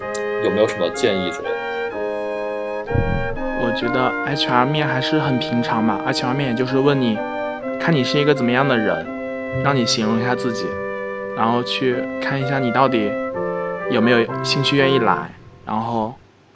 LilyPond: <<
  \new Staff \with { instrumentName = "trumpet" } { \time 4/4 \tempo 4 = 126 dis''2 f''4 g''4 | gis''2 g''4 gis''4 | f''4 g''2.~ | g''2 gis''4 g''4 |
e''4. f''8 g''4 e''4~ | e''4 d''2.~ | d''4 e''4 f''4 e''4 | d''2 c''2 | }
  \new Staff \with { instrumentName = "horn" } { \time 4/4 c''2 cis''2 | c''2 cis''4 c''4 | ais'1~ | ais'2 c''4 d''4 |
c''2 d''4 c''4~ | c''4 b'2.~ | b'4 c''4 d''4 c''4~ | c''4 b'4 g'4 a'4 | }
  \new Staff \with { instrumentName = "trombone" } { \time 4/4 gis'2. ais'4 | dis'2 ais'4 dis'4 | f'4 dis'2.~ | dis'2. d'4 |
g'1~ | g'1~ | g'1 | a'4 g'8 f'8 e'4 f'4 | }
  \new Staff \with { instrumentName = "tuba" } { \time 4/4 gis2 cis'4 ais4 | gis2 ais4 c'4 | d'4 dis'2 dis4 | dis'4 d'4 c'4 b4 |
c'2 b4 c'4 | c4 g2.~ | g4 c'4 b4 c'4 | f4 g4 c4 f4 | }
>>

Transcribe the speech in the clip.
有没有什么建议之类的？我觉得 HR 面还是很平常嘛，HR 面也就是问你，看你是一个怎么样的人，让你形容一下自己，然后去看一下你到底有没有兴趣愿意来，然后